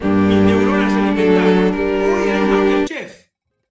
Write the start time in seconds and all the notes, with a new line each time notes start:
0.00 G2 A#3 D4 G4
0.58 G3
1.14 F#3 A3 A4
1.72 G3 A#4
2.32 D4 G4